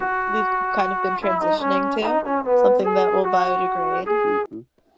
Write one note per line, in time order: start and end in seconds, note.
0.00 1.21 F#4
1.22 1.41 E4
1.41 1.60 D#4
1.60 2.00 C#4
2.05 2.24 D#4
2.24 2.44 C#4
2.44 2.84 B3
2.84 3.24 G#4
3.24 4.05 F#4
4.05 4.46 G#4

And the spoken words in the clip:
we've kind of been transitioning to something that will biodegrade. Mm-hmm.